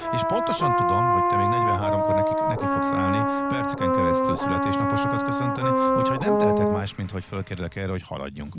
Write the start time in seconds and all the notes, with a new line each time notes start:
0.00 E4
0.60 F4
1.80 D#4
2.59 C#4
3.77 C4
4.40 C#4
5.59 C4
6.22 G#3